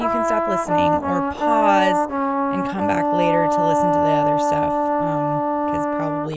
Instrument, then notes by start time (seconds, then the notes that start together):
trombone
0.00 E4
0.67 D4
1.00 C#4
1.39 D4
2.08 C#4
2.76 D4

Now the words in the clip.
you can stop listening or pause and come back later to listen to the other stuff. Um, because probably